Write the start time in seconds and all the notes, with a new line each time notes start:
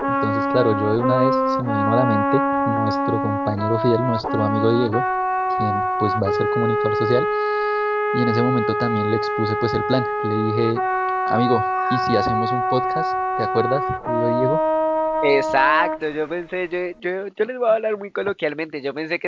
0.00 C#4
0.99 C4
1.64 C#4
3.57 E4
4.27 C#4
4.92 F#4
6.25 G#4
10.75 F#4
14.05 D#4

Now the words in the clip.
Entonces, claro, yo de una vez se me vino a la mente nuestro compañero fiel, nuestro amigo Diego, quien pues va a ser comunicador social. Y en ese momento también le expuse pues el plan. Le dije, amigo, ¿y si hacemos un podcast? ¿Te acuerdas, querido Diego? Exacto, yo pensé, yo, yo, yo les voy a hablar muy coloquialmente, yo pensé que